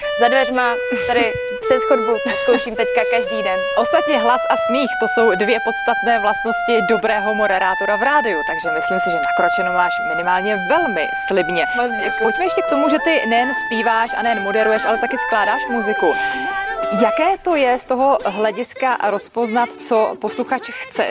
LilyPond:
\new Staff \with { instrumentName = "clarinet" } { \time 4/4 \tempo 4 = 111 d''4 b'2 a'4 | cis''4 b'4 cis''4 d''4 | e''4 fis''4 g''2 | f''4 g''4 a''2 |
f''2. g''4~ | g''4 fis''4 g''4 e''4 | a''2 g''2 | a''4 g''2 e''4 | }